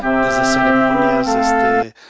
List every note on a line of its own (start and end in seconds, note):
0.00 0.61 C3
0.00 1.83 C4
0.00 1.24 G4
0.00 1.24 E5
0.61 0.92 C4
0.92 1.22 B3
1.24 1.83 A3
1.24 1.83 A4
1.24 1.83 F5